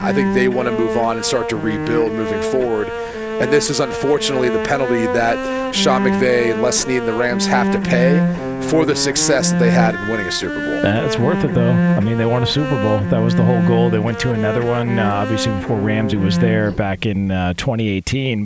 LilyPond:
\new Staff \with { instrumentName = "cello" } { \time 4/4 \tempo 4 = 115 g4 a4 ais4 dis4 | a4 ais4 a4 ais4 | a4 b4 c'4 g4 | a4 ais4 g4 f4 |
c4 cis8 dis8 f4 f'4 | d'4 a8 g8 f4 ais4 | c'4 f2 ais8 a8 | ais8 g8 c'4 c4 f4 | }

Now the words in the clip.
I think they want to move on and start to rebuild moving forward. And this is unfortunately the penalty that Sean McVay and Les Snead and the Rams have to pay for the success that they had in winning a Super Bowl. That's worth it, though. I mean, they won a Super Bowl. That was the whole goal. They went to another one, uh, obviously, before Ramsey was there back in uh, 2018.